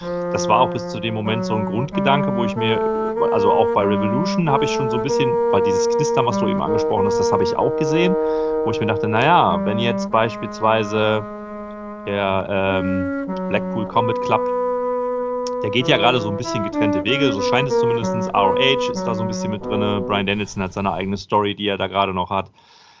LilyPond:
\new Staff \with { instrumentName = "bassoon" } { \time 4/4 \tempo 4 = 95 f2 fis4 g4 | a4 ais4 g4 a4 | ais2 g8 dis8 ais4 | dis2. g4 |
gis1 | cis'4 fis4 b2~ | b4 e4 e'8 d'8 cis'8 b8 | ais8 fis8 b4 fis4 b,4 | }